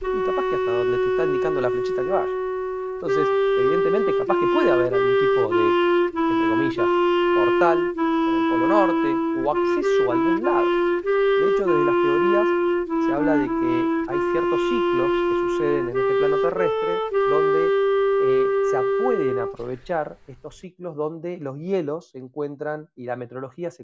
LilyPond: \new Staff \with { instrumentName = "clarinet" } { \time 4/4 \tempo 4 = 98 fis'1~ | fis'4 g'2 f'4 | g'4 f'4 e'4 f'4~ | f'4 e'2~ e'8 f'8 |
g'8 e'8 f'4 g'4 f'4~ | f'4 e'8 d'8 e'4 f'4~ | f'2 g'4 a'4 | g'1 | }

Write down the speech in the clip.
Y capaz que hasta donde te está indicando la flechita que vaya. Entonces, evidentemente, capaz que puede haber algún tipo de, entre comillas, portal en el Polo Norte o acceso a algún lado. De hecho, desde las teorías se habla de que hay ciertos ciclos que suceden en este plano terrestre donde eh, se pueden aprovechar estos ciclos donde los hielos se encuentran y la meteorología se